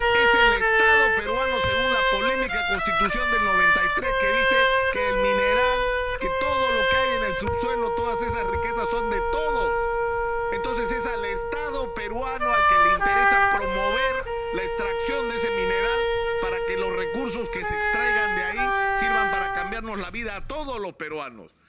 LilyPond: \new Staff \with { instrumentName = "oboe" } { \time 4/4 \tempo 4 = 97 ais'4 a'4 c''2 | f''8 e''8 d''4. c''4. | b'2 c''2 | ais'1~ |
ais'1 | d''4 g'4 c''4 ais'4~ | ais'1~ | ais'8 gis'4. g'2 | }